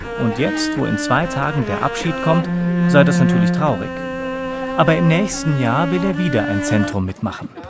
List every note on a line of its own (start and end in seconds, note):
0.02 0.38 A#3
0.38 0.79 D#4
0.80 1.21 D4
1.23 1.43 C4
1.43 1.62 A#3
1.62 1.81 G#3
1.81 2.02 A#3
2.06 2.44 C4
2.44 3.66 F3
3.69 5.32 C4
5.33 6.14 C#4
6.14 6.93 D4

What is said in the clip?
Und jetzt, wo in zwei Tagen der Abschied kommt, sei das natürlich traurig. Aber im nächsten Jahr will er wieder ein Zentrum mitmachen.